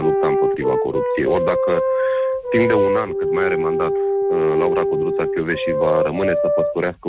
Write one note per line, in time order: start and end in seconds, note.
0.00 0.60 G4
0.60 0.91 A4
0.92 1.22 B4
1.24 2.43 C5
2.43 3.04 B4
3.05 5.50 G4
5.51 6.13 C5
6.14 6.75 D5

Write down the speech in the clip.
lupta împotriva corupției. Ori dacă timp de un an, cât mai are mandat, uh, Laura Codruța Chioveși va rămâne să păstorească